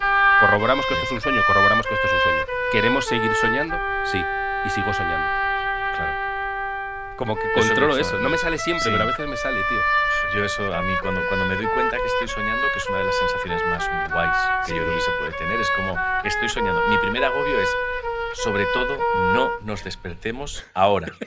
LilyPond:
\new Staff \with { instrumentName = "oboe" } { \time 4/4 \tempo 4 = 98 g'4 c''4 d''4 c''4 | b'4 a'4 g'2~ | g'1 | a'4 b'4 e''4 d''4~ |
d''4. cis''8 b'4 a'8 b'8 | cis''4 b'4 a'8 g'8 fis'4 | b'4 cis''4 fis'8 gis'8 ais'4 | b'4. ais'8 b'4 ais'4 | }